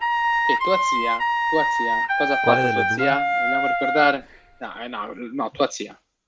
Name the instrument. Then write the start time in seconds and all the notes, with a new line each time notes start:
trumpet
0.00 A#5
0.59 C6
1.19 A#5
2.08 G5
2.98 F5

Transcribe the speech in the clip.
Che tua zia, tua zia, cosa ha Quale fatto delle tua due? zia? Vogliamo ricordare? No, eh, no, no, tua zia.